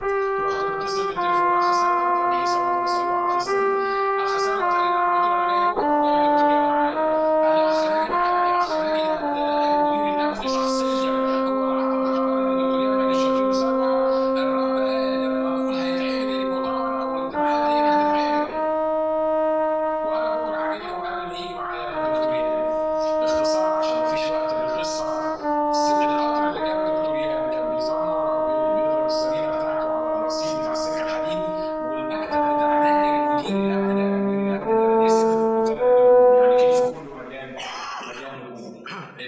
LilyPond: \new Staff \with { instrumentName = "trombone" } { \time 4/4 \tempo 4 = 52 g'4 f'2 g'4 | f'4 d'4 dis'4 f'8 dis'8 | d'4 c'2.~ | c'2. d'4 |
dis'2 f'4 dis'4~ | dis'2 d'4 dis'4~ | dis'1 | d'4 g4 a4 b4 | }